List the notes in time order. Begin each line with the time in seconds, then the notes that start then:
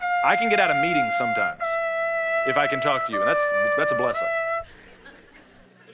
0.00 F5
1.59 E5
3.11 D5
4.13 E5